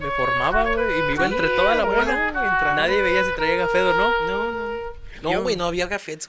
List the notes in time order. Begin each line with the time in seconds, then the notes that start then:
0.00 C#5
0.50 F#4
0.64 C#5
0.76 B4
1.15 F#4
1.30 B4
1.82 A#4
2.05 G#4
2.33 F#4
2.86 B4
3.38 A#4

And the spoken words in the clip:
me formaba, güey. Y me iba entre toda la bola. Nadie veía si traía gafet o no. No, no. No, güey, no había gafets,